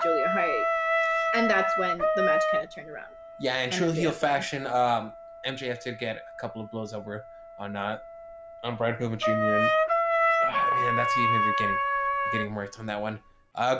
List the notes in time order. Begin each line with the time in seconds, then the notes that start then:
0.00 E5
1.99 D#5
2.63 E5
9.21 D#5
9.88 E5
10.53 C#5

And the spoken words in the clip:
Julia Hart, and that's when the match kind of turned around. Yeah, in And true heel fashion, um, MJF did get a couple of blows over on uh, on Brian Pillman Jr. and uh, man, that's he ended up getting getting worked on that one. Uh,